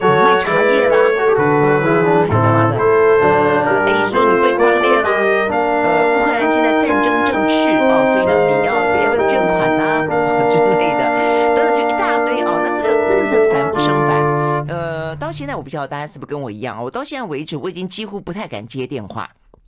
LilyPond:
<<
  \new Staff \with { instrumentName = "trumpet" } { \time 4/4 \tempo 4 = 131 cis''4 d''4 cis''4 b'4~ | b'4 a'4 c''2 | ais'4 c''4 d''4 dis''4 | f''2 g''4 gis''4 |
g''2 f''2 | g''2 f''2~ | f''2. d''4 | e''2 d''2 | }
  \new Staff \with { instrumentName = "horn" } { \time 4/4 a'4 b'4. a'4. | gis'4 e'4 a'2 | g'4 f'2 ais'4~ | ais'1~ |
ais'4 c''2 ais'4~ | ais'1~ | ais'2. f'4 | ais'4 a'2. | }
  \new Staff \with { instrumentName = "trombone" } { \time 4/4 fis'4 e'4. fis'16 g'16 fis'4 | e'8 d'8 c'4 e'4 d'4~ | d'4 c'4 ais8 c'8 g'4 | d'2 dis'4 f'4 |
dis'2. d'4 | dis'2 d'2~ | d'1~ | d'4. cis'8 f'2 | }
  \new Staff \with { instrumentName = "tuba" } { \time 4/4 fis4 gis4 a4 d4 | e4 a,4 a4 fis4 | g4 a4 ais8 a8 g4 | ais2 dis'4 d'4 |
dis'4 c'4 gis4 ais8 gis8 | g8 f8 dis4 ais2~ | ais1 | a8 g8 a4 d2 | }
>>